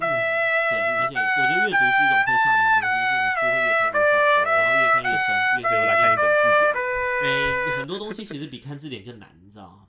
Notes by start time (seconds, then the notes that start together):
0.01 E5
1.14 F#5
1.71 G5
2.26 A5
2.82 F#5
3.36 E5
3.93 D5
4.45 E5
5.03 F#5
5.63 E5
6.17 D5
6.74 B4